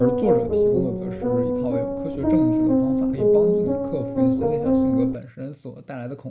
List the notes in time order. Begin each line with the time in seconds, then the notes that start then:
0.00 B3
0.24 A#3
0.49 G#3
0.73 F#3
1.21 B3
1.70 C#4
2.23 D#4
2.68 C4
3.18 G#3
3.66 C#4
4.15 C4
4.41 A#3
4.65 C4